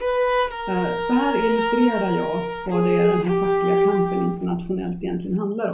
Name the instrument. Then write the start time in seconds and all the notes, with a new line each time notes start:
violin
0.00 B4
0.50 A#4
2.71 G#4
3.28 G4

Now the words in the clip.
Eh, så här illustrerar jag vad det är den här fackliga kampen internationellt egentligen handlar